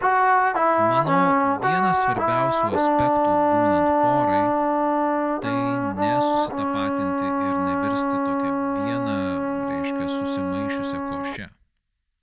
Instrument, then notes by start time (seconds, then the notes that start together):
trombone
0.01 F#4
0.55 E4
1.05 C#4
1.62 F#4
2.18 E4
2.74 D4
5.41 C#4
5.95 D4
6.50 C#4